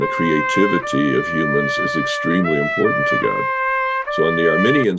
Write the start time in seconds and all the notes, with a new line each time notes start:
0.00 C5
0.82 D5
2.43 E5
2.83 D5
3.22 C5
4.05 D5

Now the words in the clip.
the creativity of humans is extremely important to God. So, on the Arminian